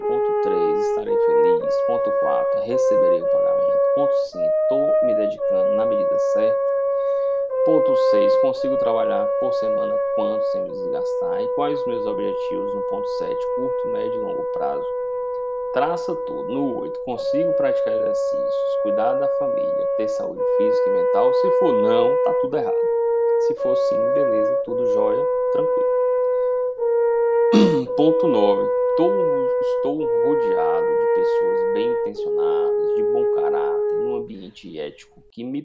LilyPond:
\new Staff \with { instrumentName = "horn" } { \time 4/4 \tempo 4 = 56 gis'4 ais'8 cis''4 c''8 cis''4 | dis''4 cis''2 c''4 | cis''2 b'2~ | b'1 |
cis''2. b'4~ | b'4 ais'4 cis''4 b'4~ | b'4 ais'4 b'2 | ais'2 gis'2 | }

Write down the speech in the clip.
Ponto 3, estarei feliz. Ponto 4, receberei o pagamento. Ponto 5, estou me dedicando na medida certa. Ponto 6. Consigo trabalhar por semana quanto sem me desgastar? E quais os meus objetivos no ponto 7? Curto, médio e longo prazo. Traça tudo. No 8. Consigo praticar exercícios, cuidar da família, ter saúde física e mental? Se for não, tá tudo errado. Se for sim, beleza, tudo jóia, tranquilo. Ponto 9. Estou, estou rodeado de pessoas bem intencionadas, de bom caráter, num ambiente ético que me